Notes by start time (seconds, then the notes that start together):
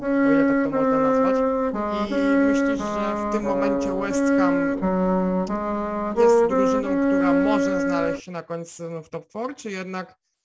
0.00 C#4
0.71 C4
1.72 G#3
2.09 C#4
2.77 G#3
3.41 C#3
4.08 C#4
4.81 F#3
5.47 G#3
6.15 A#3
6.48 C4
6.82 C#4